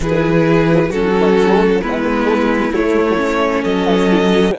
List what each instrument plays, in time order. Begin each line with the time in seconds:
0.00 cello E3, viola E4, violin G#4 B4
0.89 cello F#3, viola C#4, violin F#4 A4
1.81 cello G#3, viola B3, violin E4 B4
2.73 cello A3, viola A3, violin C#5
3.16 viola C#4
3.62 cello F#3, violin A4 D#5